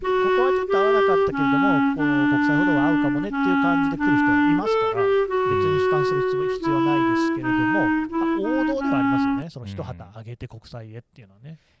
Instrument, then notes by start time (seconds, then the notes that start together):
clarinet
0.02 F#4
0.67 G4
1.31 C#4
1.96 D4
3.29 C#4
3.97 D4
4.62 A4
4.95 G4
5.27 F#4
6.60 E4
7.40 D#4
8.09 E4
8.40 D#4
8.76 C#4